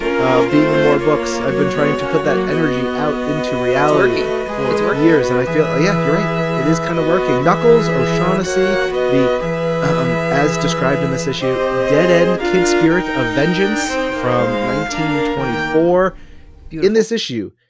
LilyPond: <<
  \new Staff \with { instrumentName = "violin" } { \time 4/4 \tempo 4 = 121 ais'4 c''4 cis''2~ | cis''4 dis''2.~ | dis''2. e''4~ | e''2 dis''4 e''4~ |
e''4 fis''4 dis''4 e''4~ | e''2. dis''4~ | dis''4 f''4 g''2~ | g''4 f''2 g''4 | }
  \new Staff \with { instrumentName = "violin" } { \time 4/4 f'2. fis'4~ | fis'2. b'4~ | b'1~ | b'1~ |
b'4 cis''4 b'2~ | b'2. c''4~ | c''4 ais'2. | c''2 ais'2 | }
  \new Staff \with { instrumentName = "viola" } { \time 4/4 cis'4 c'4 ais4. b8 | cis'8 ais8 b2 fis'4~ | fis'4 gis'4 a'8 fis'8 gis'4~ | gis'2 fis'4 gis'4~ |
gis'4 fis'2 gis'4~ | gis'2. g'4 | gis'4 f'4 dis'2~ | dis'2 d'4 ais4 | }
  \new Staff \with { instrumentName = "cello" } { \time 4/4 ais4 a4 ais4 fis8 gis8 | ais8 fis8 b2. | a4 gis4 b4 e4~ | e2 b4 e4~ |
e4 ais4 b4 e4~ | e2. c'4~ | c'4 d'4 dis'4. d'8 | c'8 ais8 gis4 ais4 dis4 | }
>>